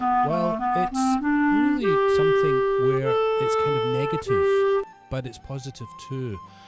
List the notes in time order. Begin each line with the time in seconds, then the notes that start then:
0.00 B3
0.28 A3
0.58 B3
0.91 C4
1.20 D4
1.80 G4
3.02 A4
4.26 G4